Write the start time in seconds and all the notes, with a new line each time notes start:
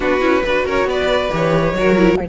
0.00 B3 D4 F#4 B4
0.20 C#4 E4
0.43 D4 F#4 B4
0.65 C#4 A#4 C#5
0.84 B3 B4 D5
1.31 E3 G4 C#5
1.72 F#3 F#4 A#4
1.97 E4